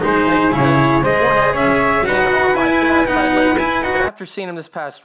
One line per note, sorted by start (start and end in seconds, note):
0.00 0.52 G#3
0.00 0.51 D#4
0.00 1.02 G#4
0.00 0.54 C5
0.51 1.02 C#3
0.51 1.02 E4
0.51 1.03 C#5
1.02 1.53 G#3
1.02 2.04 G#4
1.02 1.53 C5
1.02 1.54 D#5
1.53 2.04 C#4
1.53 2.03 C#5
1.53 2.06 E5
2.04 2.56 D#4
2.04 2.54 F#4
2.04 4.08 B4
2.04 2.55 F#5
2.54 3.05 E4
2.54 3.07 E4
2.54 3.06 G#5
3.05 3.58 B3
3.05 3.56 D#4
3.05 3.57 F#5
3.58 3.81 E4
3.58 3.84 E4
3.58 3.83 G#5
3.81 4.06 D#4
3.81 4.08 F#4
3.81 4.08 F#5